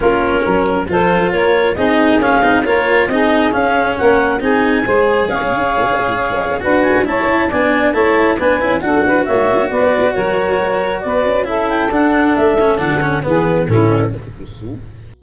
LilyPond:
<<
  \new Staff \with { instrumentName = "clarinet" } { \time 4/4 \tempo 4 = 136 ais'2 c''4 cis''4 | dis''4 f''4 cis''4 dis''4 | f''4 fis''4 gis''2 | f''2. fis''8 gis''8 |
a''4 gis''4 a''4 gis''4 | fis''4 e''4 d''4 cis''4~ | cis''4 d''4 e''8 g''8 fis''4 | e''4 fis''4 b'4 a'4 | }
  \new Staff \with { instrumentName = "saxophone" } { \time 4/4 f'4 ais'4 a'4 ais'4 | gis'2 ais'4 gis'4~ | gis'4 ais'4 gis'4 c''4 | cis''2. b'4 |
cis''4 d''4 cis''4 b'4 | a'8 b'8 cis''4 b'4 ais'4~ | ais'4 b'4 a'2~ | a'2 gis'4 e'4 | }
  \new Staff \with { instrumentName = "cello" } { \time 4/4 cis'2 f'2 | dis'4 cis'8 dis'8 f'4 dis'4 | cis'2 dis'4 gis'4~ | gis'2. fis'4 |
e'4 d'4 e'4 d'8 e'8 | fis'1~ | fis'2 e'4 d'4~ | d'8 cis'8 d'8 cis'8 b4 cis'4 | }
  \new Staff \with { instrumentName = "tuba" } { \time 4/4 ais4 fis4 f4 ais4 | c'4 cis'8 c'8 ais4 c'4 | cis'4 ais4 c'4 gis4 | cis'2. d'4 |
cis'4 b4 a4 b8 cis'8 | d'4 ais4 b4 fis4~ | fis4 b8 cis'4. d'4 | a4 d4 e4 a,4 | }
>>